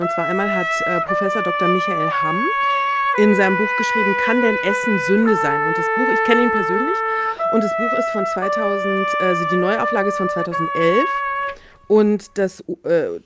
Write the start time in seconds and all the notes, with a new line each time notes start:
0.00 E5
1.07 D5
2.11 C#5
3.13 B4
5.25 A4
7.37 E5
8.41 D5
10.51 C#5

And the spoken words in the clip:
Und zwar einmal hat äh, Professor Dr. Michael Hamm in seinem Buch geschrieben, kann denn Essen Sünde sein? Und das Buch, ich kenne ihn persönlich, und das Buch ist von 2000, also die Neuauflage ist von 2011 und das äh,